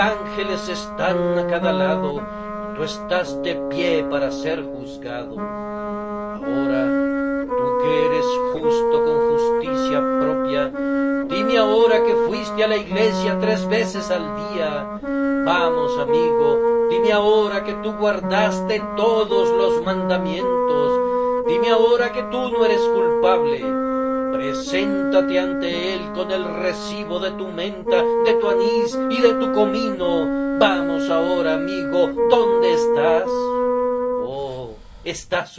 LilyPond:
\new Staff \with { instrumentName = "bassoon" } { \time 4/4 \tempo 4 = 56 gis4 f8 fis8 gis4 cis4~ | cis4 gis4 cis'4 b4 | ais4 c'4 cis'8 c'8 ais8 gis8 | fis4 gis4 cis'8 b8 ais4 |
gis4 fis8 gis8 ais8 fis8 b4 | ais8 gis8 ais4 c'4 cis'4 | gis2 ais4 c'4 | cis'2 ais4 b4 | }